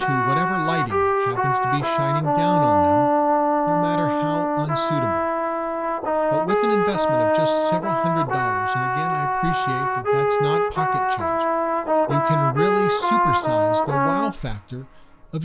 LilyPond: \new Staff \with { instrumentName = "trombone" } { \time 4/4 \tempo 4 = 134 fis'2 g'4 fis'4 | e'4 d'2.~ | d'2~ d'8 e'4.~ | e'4. dis'4 gis'4 dis'8~ |
dis'4. e'4 fis'4.~ | fis'2~ fis'8 gis'4. | fis'4 e'4. dis'8 e'4 | gis'4 f'4 dis'4 cis'4 | }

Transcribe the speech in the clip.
to whatever lighting happens to be shining down on them, no matter how unsuitable. But with an investment of just several hundred dollars, and again, I appreciate that that's not pocket change, you can really supersize the wow factor of